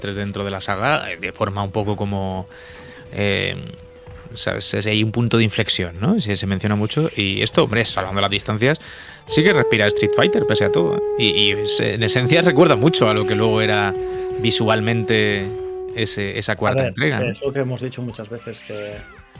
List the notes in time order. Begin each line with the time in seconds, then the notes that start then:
0.00 B4
9.28 A4
9.82 G#4
11.98 F#4